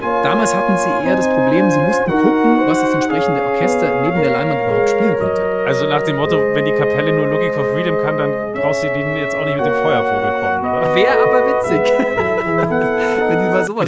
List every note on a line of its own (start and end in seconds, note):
0.00 1.03 A#3
0.00 1.03 F4
0.00 1.05 C#5
0.00 2.08 G#5
1.03 1.53 C4
1.03 1.55 D#4
1.03 2.08 C5
1.53 1.79 D4
1.53 2.06 F4
1.79 2.05 C#4
2.08 3.10 D#4
2.08 3.08 F#4
2.08 2.57 A#4
2.08 3.10 F#5
2.57 3.09 C5
3.08 3.61 C#4
3.08 4.12 G#4
3.08 6.20 C#5
3.08 5.17 F5
3.61 4.12 B3
4.14 4.66 A#3
4.14 6.22 A#4
4.66 5.18 G#3
5.19 6.23 F#3
5.19 8.54 D#5
6.20 8.54 G#3
6.20 9.58 G#4
6.20 8.53 C5
8.54 9.57 C#4
8.54 10.60 C#5
8.54 9.57 E5
9.58 10.60 A#3
9.58 11.65 F#4
9.58 10.61 F#5
10.60 11.10 B3
10.60 12.15 B4
10.60 11.63 D#5
11.10 11.62 A3
11.63 12.17 G#3
11.63 12.14 B3
11.63 12.66 E5
12.14 12.43 F#3
12.14 13.17 E4
12.14 12.42 A4
12.43 12.69 E3
12.43 12.67 G#4
12.67 13.67 B3
12.67 13.67 A4
12.67 13.67 F#5
13.19 13.67 D#4